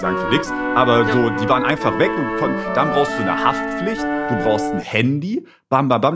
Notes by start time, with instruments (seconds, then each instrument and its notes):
0.00 bassoon F#3, clarinet F#4, oboe A#4, flute C#5
0.23 clarinet E4
0.44 bassoon B2, clarinet D4, oboe F#4, flute B4
1.33 bassoon B3
1.53 oboe G#4
1.74 bassoon A3, clarinet E4, oboe A4, flute C#5
2.43 bassoon G3
2.62 bassoon F#3, clarinet A3, flute D5
2.83 clarinet B3
3.04 bassoon A3, clarinet C#4, flute E5
3.93 bassoon D3, clarinet D4, flute F#5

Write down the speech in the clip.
sagen für nix, aber Ja. so, die waren einfach weg. Und kon- dann brauchst du eine Haftpflicht, du brauchst ein Handy, bam, bam, bam.